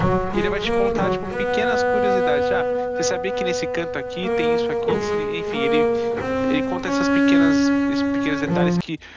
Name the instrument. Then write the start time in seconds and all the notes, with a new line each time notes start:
double bass
0.00 F#3
0.32 G#3
0.64 A#3
0.98 F#3
1.31 B3
4.23 A#3
4.91 G#3
5.53 A#3
6.20 C4
6.84 C#4
8.48 F3